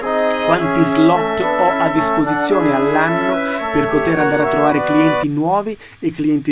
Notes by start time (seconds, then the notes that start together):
0.00 C4 D#4 G#4 D#5
0.57 C#4 E5
1.12 A3 A4
1.40 B3 D4
1.65 C#4 E4
1.95 A3 C#4
2.22 D4 F#5
2.49 E4 G#4 E5
3.06 C#4 A4
3.31 B4
3.58 A3 A4 C#5
3.89 G4
4.14 A#3 F#4 F#5
4.43 E5
4.70 B3 B4 D5